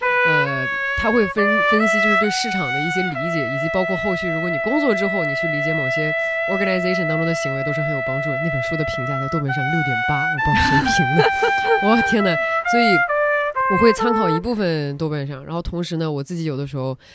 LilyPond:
\new Staff \with { instrumentName = "trumpet" } { \time 4/4 \tempo 4 = 133 b'4 cis''2 d''4 | e''4 fis''2 e''4~ | e''1~ | e''1~ |
e''1~ | e''4 fis''2 a''4 | g''2. e''4 | f''4 d''4 c''4 a'4 | }